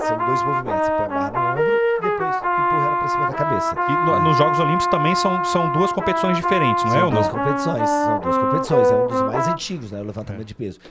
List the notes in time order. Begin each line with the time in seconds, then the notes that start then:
0.00 D#4
0.19 F4
0.69 D#4
1.09 C#4
1.35 F4
1.56 A#4
2.02 G#4
2.19 F#4
2.43 F4
3.32 E4
3.76 F4
6.00 E4
6.42 F4
7.10 D#4
7.34 C#4
7.77 D4
8.22 C4
8.69 B3
9.09 C4
9.36 E4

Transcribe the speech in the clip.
São dois movimentos. Você põe a barra no ombro e depois empurra ela pra cima da cabeça. E no- nos Jogos Olímpicos também são, são duas competições diferentes, não são é ou não? duas competições, são duas competições. É um dos mais antigos, né? O levantamento É. de peso.